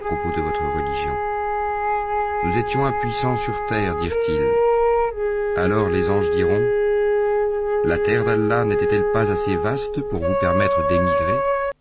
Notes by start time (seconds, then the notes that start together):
0.00 G#4
4.09 A#4
5.11 G#4
10.20 C#5